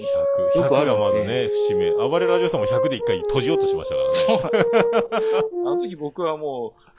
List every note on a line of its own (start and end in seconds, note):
0.00 0.85 C#5
0.85 1.27 C5
1.28 2.12 G#4
2.12 2.53 A#4
2.53 2.96 C5
2.99 3.19 A#4
3.19 3.38 G#4
3.38 3.81 G4
3.82 4.45 C5
4.45 5.09 A#4
5.10 5.51 A4
5.51 5.94 F4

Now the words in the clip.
100、100がまずね、節目。暴れラジオさんも100で1回閉じようとしましたからね。そう。あの時僕はも